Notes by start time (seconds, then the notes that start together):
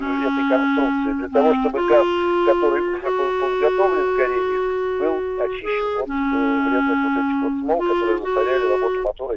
0.00 C#4
1.30 C4
1.74 F4
3.01 F#4
5.61 G#4
6.05 C#4
7.76 F4
8.21 F#4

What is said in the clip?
э, этой конструкции, для того, чтобы газ, который был подготовлен к горению, был очищен от э, вредных вот этих вот смол, которые засоряли работу мотора